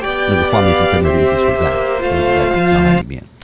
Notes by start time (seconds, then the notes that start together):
0.00 B3 G4 D5 G5
0.52 F5
1.03 C4 C5 E5
1.54 A#3
1.99 A3 F4 F5
2.54 F3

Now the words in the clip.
那个画面是真的是一直存在啊，都一直在脑脑海里面。